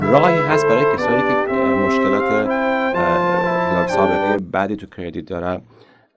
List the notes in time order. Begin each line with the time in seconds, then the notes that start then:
0.00 G#3 E4 B4 E5
0.49 A3 A4 C5
0.96 B3 D4 G4 D5
1.47 C4 E5
2.19 F5
2.42 E4 C5
2.49 G5
2.92 F3 F4 A5
3.44 E4
3.87 G3 D4 G5
4.17 B4